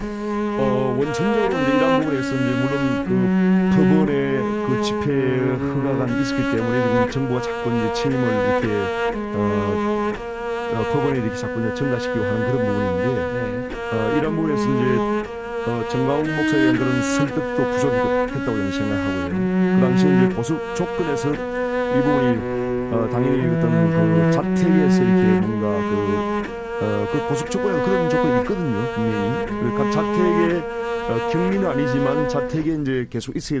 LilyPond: \new Staff \with { instrumentName = "cello" } { \time 4/4 \tempo 4 = 59 gis4 ais8 c'8 cis'4 fis4 | gis4 cis4 cis'8 b8 ais4 | b8 ais8 gis4 ais4 b4~ | b4. ais8 gis4 ais4 |
dis'8 cis'8 b4 cis'4 fis4 | ais4 b4 b,4 e4 | fis4 gis4 ais4 b4 | ais4 gis4 ais4 b4 | }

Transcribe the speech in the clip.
어, 원천적으로 이제 이러한 부분에서 이제 물론 그 법원의 그 집회 허가가 있었기 때문에 지금 정부가 자꾸 이제 책임을 이렇게 어, 어 법원에 이렇게 자꾸 이제 전가시키고 하는 그런 부분인데 네. 어 이런 부분에서 이제 어 정광훈 목사에 대한 그런 설득도 부족했다고 저는 생각하고요. 그 당시에 이제 보수 조건에서 이 부분이 어 당연히 어떤 그 자택에서 이렇게 뭔가 그 어, 그 보석 조건에도 그런 조건이 있거든요, 분명히. 음. 그래서 자택에, 어, 격리는 아니지만 자택에 이제 계속 있어야